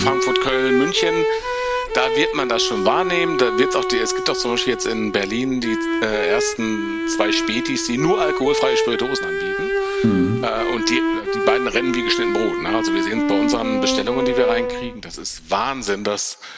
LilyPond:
\new Staff \with { instrumentName = "violin" } { \time 4/4 \tempo 4 = 128 fis'4 g'4 a'4 b'4 | a'4 fis'2.~ | fis'1 | e'4 gis'4 e'2~ |
e'4 fis'4 a'4 g'4~ | g'2~ g'8 f'8 e'4 | g'4 f'2 e'4 | d'4 c'4 b2 | }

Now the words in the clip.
Frankfurt, Köln, München da wird man das schon wahrnehmen. Da wird auch die, es gibt auch zum Beispiel jetzt in Berlin die äh, ersten zwei Spätis, die nur alkoholfreie Spirituosen anbieten. Mhm. Äh, und die, die beiden rennen wie geschnitten Brot. Ne? Also wir sehen bei unseren Bestellungen, die wir reinkriegen, das ist Wahnsinn, dass,